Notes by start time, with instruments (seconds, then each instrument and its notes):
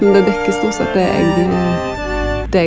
0.00 cello A#3, saxophone D4, clarinet A#4, violin F5
0.74 cello A3, clarinet C5
0.98 cello G3, saxophone G4, clarinet D5, violin A#5
1.45 cello C4, clarinet D#5, violin A5
1.95 cello D4, saxophone F#4, clarinet D5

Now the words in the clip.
men det dekker stort sett det jeg, eh, det